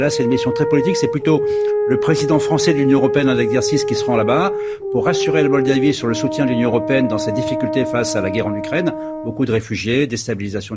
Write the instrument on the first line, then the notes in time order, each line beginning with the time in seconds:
horn
0.00 A#4
1.18 G#4
4.80 G4
5.97 D#4